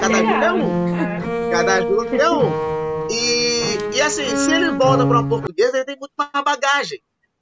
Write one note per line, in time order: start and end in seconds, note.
0.00 0.61 A3
0.61 1.21 F3
1.23 2.41 A#3
2.41 3.62 D#3
3.64 4.25 G#3
4.25 4.83 C#4
4.83 5.44 C#3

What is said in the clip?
Tá Cada chegando. jogo é um. É. Cada jogo é um. E, e assim, se ele volta para uma portuguesa, ele tem muito mais bagagem.